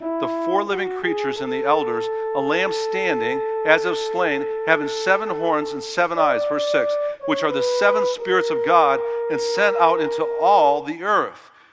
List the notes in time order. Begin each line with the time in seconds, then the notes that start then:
0.00 E4
0.70 F#4
1.03 G#4
1.36 A4
6.15 D5
7.19 C#5
7.48 B4
8.18 A#4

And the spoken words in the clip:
the four living creatures and the elders, a lamb standing as of slain, having seven horns and seven eyes, verse 6, which are the seven spirits of God and sent out into all the earth.